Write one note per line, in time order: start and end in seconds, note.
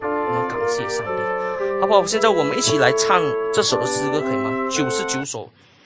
0.00 0.26 D4
0.00 0.77 F4
0.00 0.51 A4
0.00 2.11 D5
0.26 0.52 C4
0.51 1.07 A#3
0.51 1.04 A#4
0.77 1.03 G4
1.04 1.57 F#3
1.04 1.58 A4
1.04 2.09 C5
1.57 2.10 G3
1.57 2.10 G4
2.10 2.63 G#3
2.10 3.68 E4
2.10 2.62 B4
2.10 2.66 E5
2.64 3.69 A3
2.64 3.68 A4
2.64 3.71 C#5
3.68 4.21 B3
3.68 4.20 D4
3.68 4.73 G4
3.68 4.18 D5
4.18 4.74 C4
4.18 5.24 C4
4.18 4.71 E5
4.73 5.24 A3
4.73 5.24 A4
4.73 5.24 F#5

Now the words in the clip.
我们感谢上帝，好不好？现在我们一起来唱这首的诗歌，可以吗？九十九首